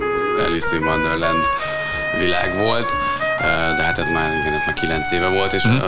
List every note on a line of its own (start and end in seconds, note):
0.00 0.59 G#4
0.61 0.80 A#4
0.80 1.20 B4
1.21 1.59 C#5
1.59 2.79 D#5
2.81 3.19 C#5
3.19 3.39 D#5
3.39 3.59 F5
3.59 3.99 F#5
3.99 4.76 G#5
4.76 5.76 F#5